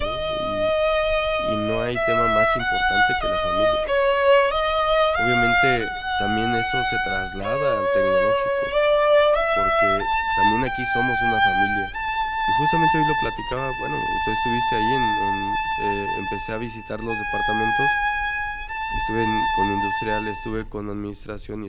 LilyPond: \new Staff \with { instrumentName = "violin" } { \time 4/4 \tempo 4 = 93 dis''2. e''4 | fis''4 dis''4 cis''4 dis''4 | f''4 fis''2~ fis''8 cis''8~ | cis''4. d''4 e''4 a''8~ |
a''8 g''2 a''4.~ | a''8. ais''16 a''2.~ | a''2~ a''8 gis''4.~ | gis''4 a''2. | }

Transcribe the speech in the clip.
¿no? Y, y no hay tema más importante que la familia. Obviamente también eso se traslada al tecnológico, porque también aquí somos una familia y justamente hoy lo platicaba, bueno, tú estuviste ahí, en, eh, empecé a visitar los departamentos, estuve con industrial, estuve con administración y